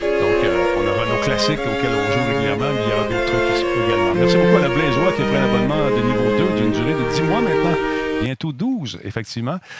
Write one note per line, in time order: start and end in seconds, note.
0.00 0.27 C#4
0.00 1.04 F4
0.00 0.50 G#4
0.00 1.04 C#5
0.28 0.54 C4
0.50 1.05 A#3
0.50 0.76 A#4
0.77 1.29 C#5
1.05 1.57 G#3
1.05 2.84 G#4
1.05 1.57 D#5
1.30 1.54 C5
1.54 2.06 C#4
1.54 2.58 C#5
1.54 2.58 F5
2.06 2.58 C#3
2.58 3.10 G#3
2.58 3.88 C5
2.58 3.10 D#5
2.84 3.10 G4
3.10 3.62 A3
3.10 5.16 F4
3.10 3.61 F5
3.61 4.12 A#3
3.61 4.13 C#5
3.88 4.14 A#4
4.12 4.64 F3
4.12 4.64 A4
4.12 4.65 C5
4.64 4.92 A#3
4.64 5.67 A#4
4.64 5.16 C#5
4.92 5.18 G#3
5.16 5.69 G3
5.16 8.26 D#4
5.16 5.68 D#5
5.70 6.21 G#3
5.70 6.70 G#4
5.70 6.73 C5
6.21 6.73 G#2
6.70 7.76 D#3
6.70 8.26 G4
6.70 8.26 A#4
7.77 8.26 D#4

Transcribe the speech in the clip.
Donc, on aura nos classiques auxquels on joue régulièrement, mais il y aura d'autres trucs également. Merci beaucoup à la Blaisois qui a pris un abonnement de niveau 2 d'une durée de 10 mois maintenant. Bien bientôt 12, effectivement.